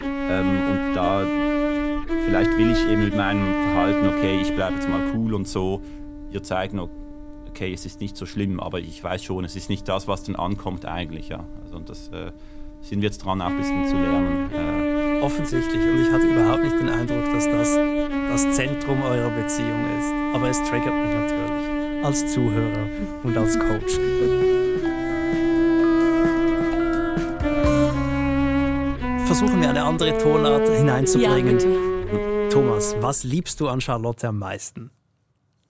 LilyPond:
\new Staff \with { instrumentName = "viola" } { \time 4/4 \tempo 4 = 58 cis'4 d'4 e'4 d'4~ | d'8 cis'8 d'2.~ | d'1~ | d'4 cis'4 d'4 e'4~ |
e'8 d'4 cis'8 d'2~ | d'2~ d'8 e'8 fis'4 | e'2~ e'8 d'8 cis'4 | b4 a4 fis4 gis4 | }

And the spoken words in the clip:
Ähm, und da vielleicht will ich eben mit meinem Verhalten, okay, ich bleibe jetzt mal cool und so, ihr zeigen, okay, es ist nicht so schlimm, aber ich weiß schon, es ist nicht das, was dann ankommt eigentlich, ja. Also und das äh, sind wir jetzt dran, auch ein bisschen zu lernen. Äh. Offensichtlich. Und ich hatte überhaupt nicht den Eindruck, dass das das Zentrum eurer Beziehung ist. Aber es triggert mich natürlich als Zuhörer und als Coach. Versuchen wir eine andere Tonart hineinzubringen. Ja, bitte. Thomas, was liebst du an Charlotte am meisten?